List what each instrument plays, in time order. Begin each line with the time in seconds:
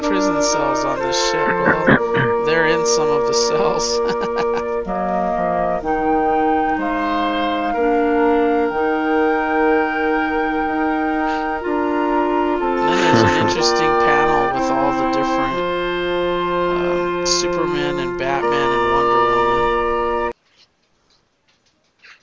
0.00 bassoon D4, clarinet F4, oboe A#4, flute D5
0.49 bassoon D#4
0.95 bassoon F4, oboe A4, flute C5
1.49 bassoon F3
1.93 bassoon A#3, oboe A#4, flute D5
4.84 bassoon F#3, clarinet A#3, flute D#5
5.36 bassoon F3
5.81 bassoon D#3, clarinet D#4, flute G5
6.77 bassoon G#3, oboe C5, flute F5
7.73 bassoon A#3, clarinet D4, oboe A#4
8.69 bassoon D#3, clarinet D#4, flute G5
10.66 bassoon D#4
11.60 bassoon D4, clarinet F4, flute A#5
12.59 bassoon C4, oboe A4, flute A5
13.54 bassoon A#3, oboe D5, flute G5
14.52 bassoon C4, clarinet E4, oboe C5
15.50 bassoon F3, clarinet F4, flute A5
18.39 bassoon A#3, oboe D5, flute A#5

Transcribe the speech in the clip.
prison cells on this ship?" Well, they're in some of the cells. and then there's an interesting panel with all the different um, Superman and Batman and Wonder Woman.